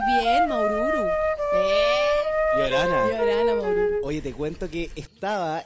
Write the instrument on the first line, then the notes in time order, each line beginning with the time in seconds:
flute
0.00 G5
0.24 F5
0.46 D#5
1.37 D5
2.22 D#5
2.69 C5
3.17 A#4
3.62 G#4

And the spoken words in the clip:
bien, Maururu. Eh. Llorana. Llorana, Maururu. Oye, te cuento que estaba